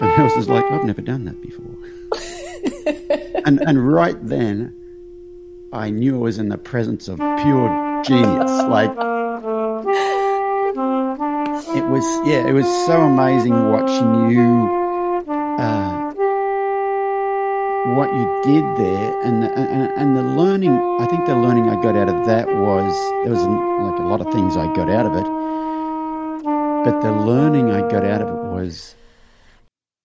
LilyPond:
\new Staff \with { instrumentName = "saxophone" } { \time 4/4 \tempo 4 = 67 a'8 g'8 f'2.~ | f'1 | d'4 c'4 ais8 a8 g'4 | c'8 d'8 e'4 f'4 c'4 |
f'4 d'4 g'2~ | g'2. f'4~ | f'4 g'4 f'4 dis'4~ | dis'4. d'4 ais4. | }